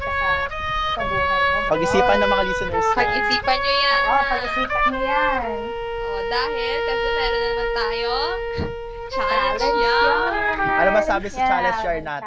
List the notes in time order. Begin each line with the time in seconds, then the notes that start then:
0.00 C#5
0.49 D#5
0.98 C#5
1.73 B4
2.72 A4
2.95 G#4
3.43 C#5
4.43 D#5
4.68 D5
4.91 C5
5.42 A#4
9.11 C5
9.59 A#4
10.31 G#4
10.56 G4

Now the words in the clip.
ka sa sa buhay mo. ganon. Pag-isipan ng mga listeners yan. Pag-isipan nyo yan, Oo, ha? pag-isipan niyo yan. O, dahil, kasi meron na naman tayong challenge, Challenge yarn. yarn. Ano ba sabi sa Yeah, challenge yarn natin?